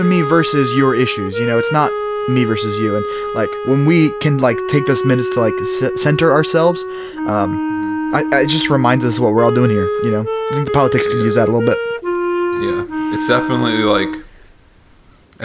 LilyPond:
\new Staff \with { instrumentName = "clarinet" } { \time 4/4 \tempo 4 = 135 gis'2. ais'4 | gis'1~ | gis'2 fis'2~ | fis'1 |
dis'1~ | dis'4 gis'2 a'4 | gis'2 ais'4 f'4~ | f'4 dis'2. | }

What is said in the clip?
and me versus your issues. You know, it's not me versus you. And like when we can like take those minutes to like c- center ourselves, um, I, I- it just reminds us what we're all doing here. You know, I think the politics could Yeah. use that a little bit. Yeah, it's definitely like I